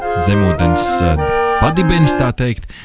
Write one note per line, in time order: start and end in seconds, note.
0.00 0.28 F4
0.00 0.29 G#4
0.00 0.57 C5
0.00 0.29 F5
0.28 0.57 D#4
0.28 0.57 G4
0.28 0.57 D#5
0.57 0.86 D4
0.57 1.15 F4
0.57 0.84 A#4
0.57 1.15 F5
0.84 1.15 C4
0.84 1.13 C5
1.15 1.72 A#3
1.15 1.74 A#4
1.15 1.75 D5
1.15 1.72 G5
1.72 2.00 C4
1.72 2.01 D#4
1.72 2.29 C5
1.72 2.29 G#5
2.00 2.29 D4
2.00 2.29 F4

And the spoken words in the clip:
zemūdens. Uh, padibenis, tā teikt,